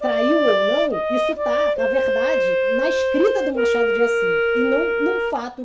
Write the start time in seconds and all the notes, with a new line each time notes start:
0.00 D5
0.90 D#5
1.36 D5
1.76 C5
3.55 A#4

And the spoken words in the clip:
traiu ou não, isso tá, na verdade, na escrita do Machado de Assis e não num fato